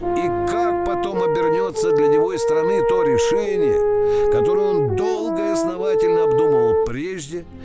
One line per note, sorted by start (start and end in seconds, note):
0.01 1.12 F4
1.12 1.70 A#4
1.74 2.30 A4
2.30 3.44 A#4
3.44 4.88 G#4
4.89 5.17 F#4
5.17 5.74 E4
5.75 6.90 A4